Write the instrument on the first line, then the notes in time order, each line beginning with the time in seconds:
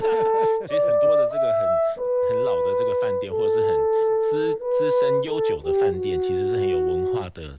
horn
0.00 A4
0.69 D5
1.30 E5
1.97 B4
3.29 A4
4.60 B4
5.26 A4
5.63 G4
5.93 F#4